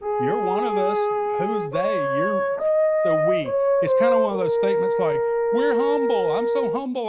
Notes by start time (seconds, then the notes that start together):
0.01 G#4
1.72 C#5
2.58 D#5
3.44 C#5
3.86 C5
4.31 A#4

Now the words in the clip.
You're one of us. Who is they? You're so we. It's kind of one of those statements like, we're humble. I'm so humble.